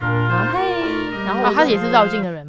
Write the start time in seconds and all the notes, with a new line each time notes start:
0.00 A#2 D4 F4 A#4
0.29 D#4 C5
0.53 A#3 F4 A#4 D5
0.84 A3
1.11 G3 G4 D#5
1.64 F3 G#4 C5
1.72 F5